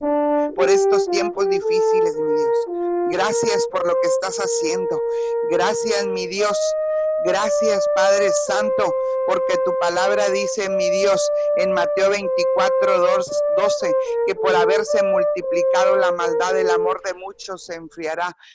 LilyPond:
\new Staff \with { instrumentName = "horn" } { \time 4/4 \tempo 4 = 113 d'4 g'4 f'8 g'8 a'4 | ais'4 f'4 ais'4 c''4 | ais'1 | dis''2 d''2 |
c''1 | d''2. c''4~ | c''4 d''4 c''8 ais'8 a'4 | d''4 c''4. ais'8 a'4 | }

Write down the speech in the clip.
por estos tiempos difíciles, mi Dios. Gracias por lo que estás haciendo. Gracias, mi Dios, Gracias, Padre Santo, porque tu palabra dice, mi Dios, en Mateo 24, 12, que por haberse multiplicado la maldad, el amor de muchos se enfriará.